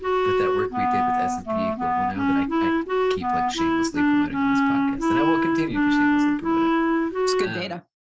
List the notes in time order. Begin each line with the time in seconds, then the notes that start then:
0.00 F#4
0.69 B3
1.44 A3
1.77 B3
2.14 C#4
2.47 E4
2.86 F#4
3.18 B3
3.54 E4
3.92 D4
4.29 C#4
4.97 E4
5.71 D4
6.40 E4
7.11 F#4